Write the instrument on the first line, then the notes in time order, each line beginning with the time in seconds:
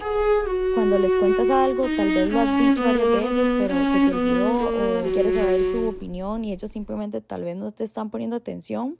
viola
0.00 G#4
0.46 F#4
1.83 D#4
2.31 C#4
2.76 B3
2.99 A#3
3.21 B3
3.69 C#4
4.11 B3
4.61 A#3
5.03 F#3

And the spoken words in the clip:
Cuando les cuentas algo, tal vez lo has dicho varias veces, pero se te olvidó o quieres saber su opinión y ellos simplemente tal vez no te están poniendo atención,